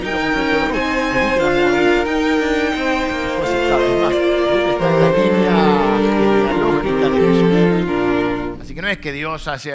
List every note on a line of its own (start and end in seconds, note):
0.00 1.36 D#4
0.00 0.33 D#4
0.00 0.71 A#4
0.00 0.72 G5
0.33 0.67 C#4
0.72 1.38 C4
0.72 1.70 C5
0.72 1.39 G#5
1.38 2.05 D4
1.38 2.06 F4
1.38 2.05 F5
1.70 2.72 A#4
2.05 2.39 D#4
2.05 3.42 D#4
2.05 3.41 G5
2.39 2.73 D4
2.75 3.09 C4
2.75 4.44 C5
3.10 3.42 A#3
3.42 4.10 A3
3.42 4.80 F4
3.42 3.76 F5
3.78 4.11 D#5
4.11 4.79 A#3
4.11 4.78 D5
4.44 5.12 A#4
4.78 5.13 E3
4.78 5.14 G4
4.78 5.46 C5
5.12 5.78 F#3
5.12 6.85 D4
5.12 6.14 A4
5.46 7.14 A#4
5.78 6.46 G3
6.17 6.51 G4
6.51 6.84 D3
6.51 6.83 F4
6.83 7.18 D#3
6.83 7.51 C4
6.83 7.51 G4
7.14 7.87 F3
7.14 7.83 A4
7.51 7.68 D4
7.51 8.56 F4
7.70 7.86 D#4
7.86 8.55 A#2
7.86 8.54 D4
7.86 8.55 A#4